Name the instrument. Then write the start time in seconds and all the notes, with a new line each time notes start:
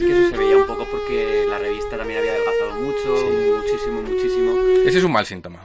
viola
0.00 F4
0.35 G4
0.67 G#4
2.03 A#4
2.70 G#4
4.06 F#4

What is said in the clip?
Es que eso se veía un poco porque la revista también había adelgazado mucho, Sí. muchísimo, muchísimo. Ese es un mal síntoma.